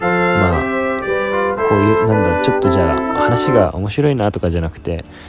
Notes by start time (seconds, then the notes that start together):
0.00 F3 A4 C5 F5
0.50 C4 G4 E5
1.01 G3 B4 D5
1.31 F4
1.56 A3 E4 A4 C5
2.10 B3 D4 B4
2.37 G4
2.62 C4 E4 A4
2.89 F#4
3.04 E4
3.15 D4 F#4
3.42 C4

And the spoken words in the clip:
まあこういうなんだろうちょっとじゃあ話が面白いなとかじゃなくて